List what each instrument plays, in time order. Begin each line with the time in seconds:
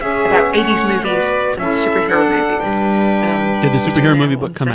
0.00 double bass C#4, saxophone C#4, viola G#4, trumpet E5
0.30 double bass B3
0.52 double bass A3, viola C#5, trumpet F#5
1.02 double bass B3, saxophone F#4, viola B4, trumpet D5
1.57 double bass C#4, saxophone E4, viola A4, trumpet E5
2.06 double bass D4, saxophone D4, trumpet F#5
2.59 double bass G3, viola B4, trumpet G5